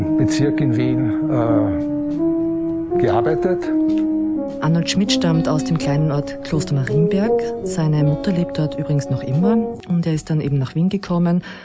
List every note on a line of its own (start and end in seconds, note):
0.00 1.45 D#4
1.46 2.17 D4
2.17 2.89 E4
2.90 3.62 F4
3.62 4.35 D#4
4.35 5.06 C#4
5.06 5.78 C4
5.80 6.52 C#4
6.53 6.86 F#3
6.86 7.23 G#3
7.25 7.61 A#3
7.61 7.97 F#3
7.97 9.41 C#4
9.41 9.77 A#3